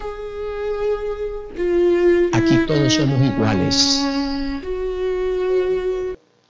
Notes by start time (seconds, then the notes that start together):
0.00 G#4
1.57 F4
2.32 E4
2.68 D#4
3.08 C#4
4.62 F#4